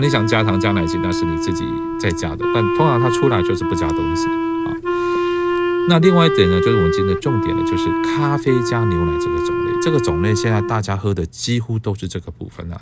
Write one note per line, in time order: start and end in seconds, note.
0.01 2.38 E4
2.38 3.58 F4
3.58 4.78 E4
4.82 5.99 F4
5.99 7.19 G4
7.22 8.42 E4
8.44 10.80 F4